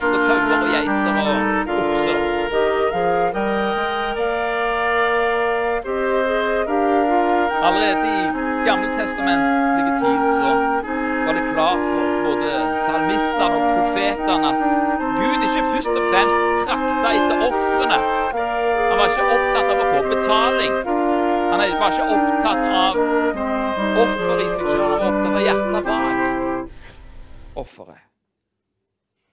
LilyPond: <<
  \new Staff \with { instrumentName = "flute" } { \time 4/4 \tempo 4 = 72 ais'2 f''4 dis''8 f''8 | g''4 f''2 dis''4 | f''4 g''4 gis''4 f''4 | g''4 gis''2 g''4 |
f''4 g''4 a''4 ais''4 | gis''4 g''4 f''4 g''8 f''8 | dis''4 f''4 g''4 f''8 dis''8~ | dis''4 d''2 c''4 | }
  \new Staff \with { instrumentName = "oboe" } { \time 4/4 f'4 g'8 a'8 ais'2 | dis''4 d''2 c''4 | ais'2 gis'2 | ais'4 gis'4 ais'2~ |
ais'2 c''4 d''4 | c''4 ais'8 c''8 d''2 | c''4 ais'2 gis'8 ais'8 | c''4. b'16 a'16 b'4 g'4 | }
  \new Staff \with { instrumentName = "clarinet" } { \time 4/4 d'4. dis'8 f'4 g'8 gis'8 | ais'2. g'8 gis'8 | g'8 f'8 dis'2 cis'4~ | cis'4 dis'4 f'4 dis'4 |
ais4 dis'2 f'4 | dis'8 f'8 g'8 a'8 ais'8 gis'8 g'4~ | g'4 f'4 dis'4. d'8 | c'8 dis'8 gis'8 f'8 d'8 g'16 f'16 e'4 | }
  \new Staff \with { instrumentName = "bassoon" } { \time 4/4 ais8 a8 g4 d4 dis8 f8 | g8 gis8 ais2 c'4 | d'4 dis'4 c'4 cis'4 | ais4 c'4 d'4 dis'4 |
d'4 dis'8 d'8 c'4 ais4 | c'8 d'8 dis'4 ais4 b4 | c'4 d'4 dis'8 d'8 c'8 ais8 | gis8 g8 f8 d8 g4 c4 | }
>>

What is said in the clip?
ofrer sauer og geiter og okser. Allerede i gammeltestamentlig tid så var det klart for både salmistene og profetene at Gud ikke først og fremst trakta etter ofrene. Han var ikke opptatt av å få betaling. Han var ikke opptatt av offer i seg sjøl, han var opptatt av hjertet bak offeret.